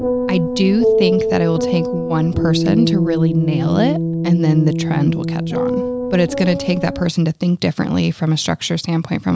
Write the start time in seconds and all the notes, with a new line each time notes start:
0.00 B3
0.78 A3
1.55 B3
2.34 E3
5.50 B3
6.28 C#4